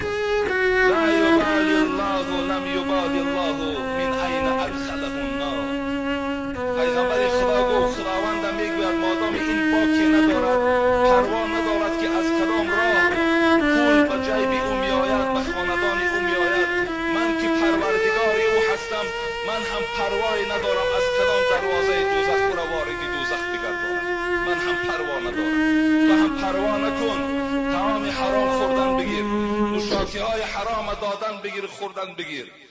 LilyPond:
\new Staff \with { instrumentName = "cello" } { \time 4/4 \tempo 4 = 64 gis'8 fis'8 e'8 dis'8 cis'2 | c'4 cis'2 b4~ | b8 e'4. dis'4 b4 | e'4. f'8 e'8 d'8 c'4~ |
c'8 f'4. e'4 a'4 | ais'2 b'4 g'4 | f'2. dis'4 | cis'2 c'4 gis4 | }